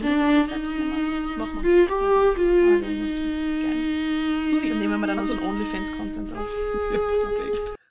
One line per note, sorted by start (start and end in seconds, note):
0.03 0.47 D4
0.47 1.63 D#4
1.63 1.87 F4
1.88 2.35 G4
2.35 2.82 F4
2.82 6.34 D#4
6.34 7.75 G#4